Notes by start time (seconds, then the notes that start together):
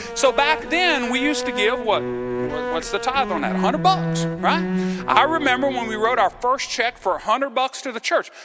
0.00 A#3
0.63 B3
1.89 B2
2.49 B3
2.82 A#3
3.16 G#3
3.43 F#3
3.75 E3
4.37 F#3
4.98 B2